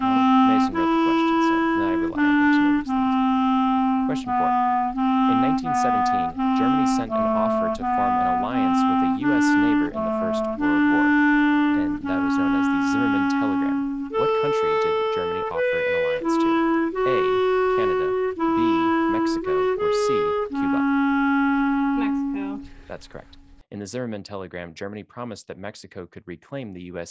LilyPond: \new Staff \with { instrumentName = "clarinet" } { \time 4/4 \tempo 4 = 85 c'4 e'2 d'4 | c'2 b4 c'4 | b4 c'4 a4 b4 | c'4 d'4 a4 d'4~ |
d'4 cis'2. | a'2 b'4 e'4 | fis'2 e'4. fis'8 | gis'4 cis'2. | }